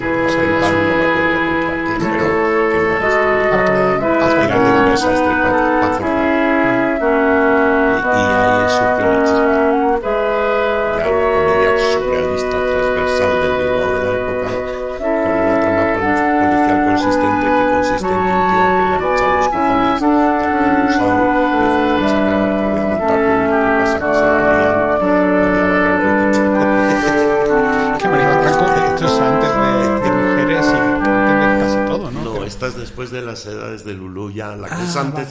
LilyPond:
<<
  \new Staff \with { instrumentName = "flute" } { \time 4/4 \tempo 4 = 60 b'2 cis''4 dis''4 | e''8 fis''4. e''2 | dis''4. e''16 fis''16 e''2 | dis''2. e''4 |
fis''4 gis''4 a''4 gis''4 | fis''2 e''2 | d''2 b'4 a'4 | g'4 c''2 b'4 | }
  \new Staff \with { instrumentName = "oboe" } { \time 4/4 gis'2 a'2 | b'8 cis''8 b'8 a'8 gis'4 fis'4~ | fis'2 b'4 cis''4 | b'2. a'4~ |
a'4 b'4 cis''4 d''8 e''8 | a'4 b'2 a'8 g'8 | fis'4 a'4. g'4 fis'8 | g'8 fis'8 e'4 a'8 fis'8 g'4 | }
  \new Staff \with { instrumentName = "clarinet" } { \time 4/4 e'2. fis'4 | e'8 cis'8 dis'4 e'4 cis'4 | b4 cis'4 gis'4 fis'4~ | fis'2. e'4 |
d'2 fis'4. e'8 | d'2. cis'4 | a4 d'2~ d'8 c'8 | b4 c'8 e'8 d'2 | }
  \new Staff \with { instrumentName = "bassoon" } { \time 4/4 e2 a4 gis8 fis8 | gis8 ais8 b4 cis'4 ais4 | b4 ais4 gis4 ais4 | b2. cis'4 |
d'4 b4 fis4 b8 cis'8 | d'8 cis'8 b8 a8 g4 a4 | d4 fis4 g4 d4 | e4 a8 g8 fis8 d8 g4 | }
>>